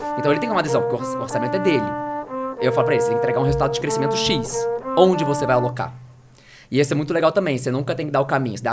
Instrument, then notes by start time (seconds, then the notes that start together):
trombone
0.00 D4
0.66 A#3
0.97 C4
1.30 D4
2.27 C4
2.56 A#3
3.85 A3
4.49 A#3
4.81 C4
5.10 D4